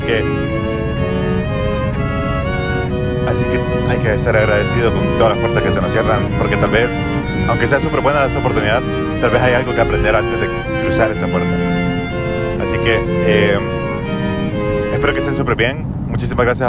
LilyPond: <<
  \new Staff \with { instrumentName = "violin" } { \time 4/4 \tempo 4 = 124 cis''2 dis''2 | e''4 fis''4 dis''2~ | dis''4 fis''4 dis''4 d''4 | dis''4 f''2 fis''4 |
f''2 dis''2 | f''8 g''16 gis''16 g''2 f''4~ | f''2 cis''4 c''4 | cis''4 dis''4 c''4 cis''4 | }
  \new Staff \with { instrumentName = "violin" } { \time 4/4 gis'4 cis''2 c''4 | cis''2 b'2~ | b'4 cis''4 b'4 ais'8 gis'8 | fis'4 b'4 ais'2~ |
ais'4. gis'8 g'4 c''8 ais'8 | gis'4 cis''4 c''4 a'4~ | a'4 c''4 ais'4 a'4 | ais'2 gis'2 | }
  \new Staff \with { instrumentName = "viola" } { \time 4/4 e'2 a'4 gis'4~ | gis'4 fis'2.~ | fis'2 f'2 | dis'2 d'4 dis'4~ |
dis'4 d'4 dis'2 | f'2 e'4 c'4~ | c'4 f'2.~ | f'4 dis'2 e'4 | }
  \new Staff \with { instrumentName = "cello" } { \time 4/4 cis'4 a4 fis4 gis4 | cis'4 ais4 b2~ | b4 ais4 gis4 ais4 | b8 ais8 gis4 ais8 gis8 fis8 gis8 |
ais4 ais,4 dis4 gis4 | cis'8 c'8 ais4 c'4 f4~ | f4 a4 ais4 f4 | ais8 gis8 g4 gis4 cis4 | }
>>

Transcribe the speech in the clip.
que, eh, así que hay que ser agradecido con todas las puertas que se nos cierran porque tal vez, aunque sea súper buena esa oportunidad, tal vez hay algo que aprender antes de cruzar esa puerta. Así que eh, espero que estén súper bien. Muchísimas gracias